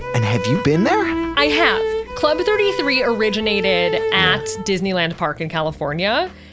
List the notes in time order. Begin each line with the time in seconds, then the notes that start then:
0.00 B4
0.73 E4
1.37 A4
2.06 B4
3.37 A4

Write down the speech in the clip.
And have you been there? I have. Club 33 originated at Disneyland Park in California.